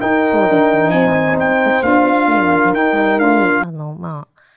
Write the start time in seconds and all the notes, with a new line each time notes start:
0.00 D#4 A#4 G5
0.48 D4
0.90 C4 C5 G#5
1.39 G5
1.83 D4 F4 F5
2.30 A#4
2.72 D#4 G5
3.18 D4 F4 F5